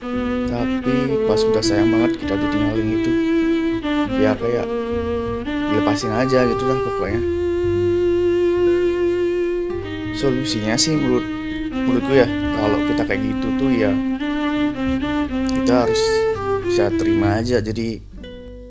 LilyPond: \new Staff \with { instrumentName = "viola" } { \time 4/4 \tempo 4 = 110 b4 c'8 b8 a4 e'4 | d'4 e'2 d'8 c'8 | ais2 d'4 g'4~ | g'4 f'2.~ |
f'2 dis'2~ | dis'4. c'8 cis'8 d'4. | c'2 d'4 c'8 d'8 | c'4 a'4 g'8 f'8 e'4 | }